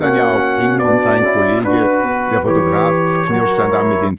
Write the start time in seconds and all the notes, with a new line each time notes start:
0.00 A#3 C#4 F#4 F#5
0.78 B3 D4 D5
1.22 C#4 E4
1.64 D4 F#4 B4
2.03 B3
2.45 E3 G4 C#5
3.28 F#3 F#4 A#4
3.70 E4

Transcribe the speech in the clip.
dann ja auch hin und sein Kollege, der Fotograf, knirscht dann da mit den